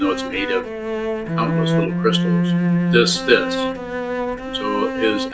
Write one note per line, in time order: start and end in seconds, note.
0.00 0.31 C4
0.36 0.64 B3
0.64 1.26 A3
1.27 1.88 E3
1.88 3.12 F3
3.14 3.75 C4
3.75 4.38 B3
4.38 5.32 C4